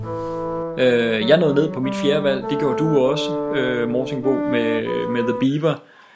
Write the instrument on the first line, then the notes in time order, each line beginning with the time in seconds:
bassoon
0.02 E3
1.19 F#3
1.81 G3
2.40 A3
3.01 D3
4.21 D4
4.85 B3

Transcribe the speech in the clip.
Øh, jeg nåede ned på mit fjerde valg, det gjorde du også, øh, Morsingbo, med, med The Beaver.